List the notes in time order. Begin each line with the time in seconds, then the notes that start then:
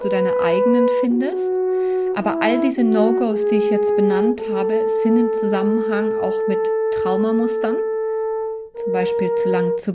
0.00 B4
1.10 F#4
2.20 E4
2.76 F#4
3.26 G#4
4.37 A4
8.74 A#4